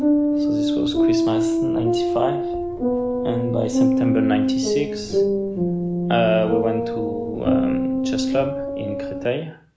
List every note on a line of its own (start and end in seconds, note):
0.00 0.92 D4
0.94 1.84 E4
1.84 2.76 F4
2.80 3.72 B3
3.72 4.63 C4
4.63 5.09 G#3
5.11 5.56 G3
5.56 6.47 F3
6.47 7.40 A#3
7.45 8.32 C4
8.32 9.24 C#4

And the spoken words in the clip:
so this was Christmas '95, and by September '96, uh, we went to um, chess club in Créteil,